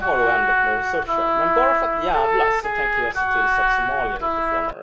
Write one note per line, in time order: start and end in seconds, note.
0.00 1.05 F#4
1.06 2.11 E4
2.13 2.62 A4
2.62 3.14 G#4
3.14 4.19 F#4
4.20 4.72 E4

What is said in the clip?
har oändligt med resurser men bara för att jävlas så tänker jag se till så att somalier inte får några